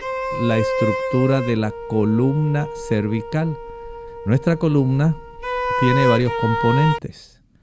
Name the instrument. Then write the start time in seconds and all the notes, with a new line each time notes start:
violin
0.00 C5
1.55 A#4
5.42 B4
6.26 A#4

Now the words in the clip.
la estructura de la columna cervical. Nuestra columna tiene varios componentes.